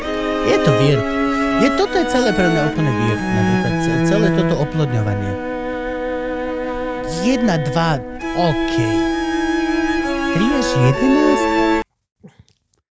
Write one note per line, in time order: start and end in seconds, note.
0.00 0.94 C4
0.00 0.91 D#4
0.00 1.85 G#4
0.00 0.92 D#5
0.92 1.84 C#4
0.92 1.81 C#4
0.92 1.83 E5
1.81 2.27 B3
1.81 3.65 D#4
1.81 10.03 B4
1.81 2.75 F#5
2.27 2.73 A3
2.73 3.19 G#3
2.73 4.56 G#5
3.20 3.65 F#3
3.65 4.57 E3
3.65 4.56 E4
4.56 8.20 B3
4.56 8.21 D#4
4.56 8.19 F#5
8.19 9.11 E4
8.19 10.94 E4
8.19 10.91 G#5
9.11 10.02 D#4
10.02 10.48 C#4
10.02 11.82 C#5
10.49 10.94 B3
10.93 11.82 A3
10.93 11.38 F#4
10.93 11.82 A5
11.38 11.82 E4